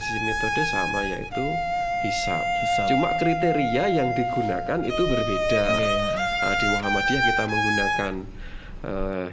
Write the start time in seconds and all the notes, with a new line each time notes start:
0.00 G#5
1.30 F5
4.89 D#5
6.16 F5
6.82 G5
7.48 G#5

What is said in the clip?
sisi metode sama yaitu hisab. Hisab. Cuma kriteria yang digunakan itu berbeda. Heeh. Nah, di Muhammadiyah kita menggunakan eh,